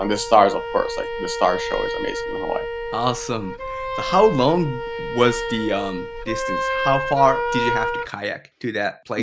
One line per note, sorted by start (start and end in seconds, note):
0.00 3.58 A#4
3.58 4.46 C5
4.46 6.25 A#4
6.26 7.15 C5
7.16 8.05 A#4